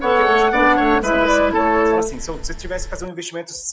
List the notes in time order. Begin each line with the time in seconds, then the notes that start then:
0.00 B3 A4 C#5 F#5
0.27 A3
0.51 B3 D4 D5
0.76 A3 C#5
1.01 G#3 E4 B4 E5
1.26 D5
1.52 A3 A4 C#5